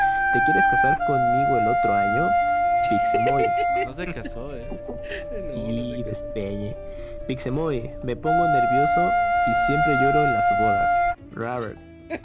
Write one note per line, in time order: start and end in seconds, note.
0.00 0.97 G5
0.99 3.88 F5
3.88 8.23 D5
8.24 11.14 F5